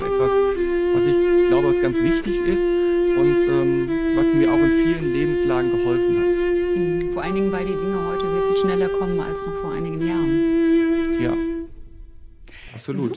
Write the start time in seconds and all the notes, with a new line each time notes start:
0.00 G4
0.55 F4
1.93 E4
2.26 F4
3.88 E4
5.00 F4
7.23 G4
9.99 E4